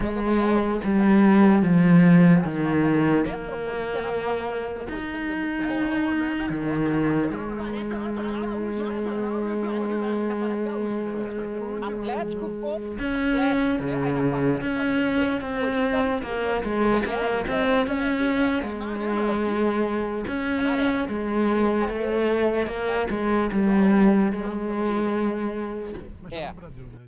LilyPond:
\new Staff \with { instrumentName = "cello" } { \time 4/4 \tempo 4 = 74 gis4 g4 f4 dis4 | ais2 dis'2 | dis4 gis2.~ | gis1 |
cis'4 cis4 cis'4 c'4 | ais8 gis8 ais8 c'8 cis'4 gis4~ | gis4 cis'4 gis4 a4 | ais8 gis8 g4 gis2 | }